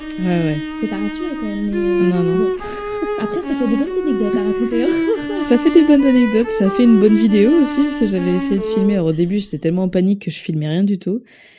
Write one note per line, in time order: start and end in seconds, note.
0.00 1.71 D#4
1.72 2.13 F4
2.13 2.56 F#4
2.59 3.42 G#4
3.42 3.85 C#4
3.86 4.71 F#4
4.71 5.14 E4
5.15 5.99 D4
5.99 6.41 B4
6.43 6.64 A4
6.64 6.84 G4
6.84 7.06 F#4
7.07 7.27 E4
7.27 8.13 D4
8.15 8.57 C#4
8.57 9.00 A3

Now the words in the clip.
Ouais ouais. t'es pas rassuré quand même mais euh, Non non. bon. Après ça fait des bonnes anecdotes à raconter. Hein. Ça fait des bonnes anecdotes, ça fait une bonne vidéo aussi parce que j'avais essayé de filmer. Alors au début j'étais tellement en panique que je filmais rien du tout.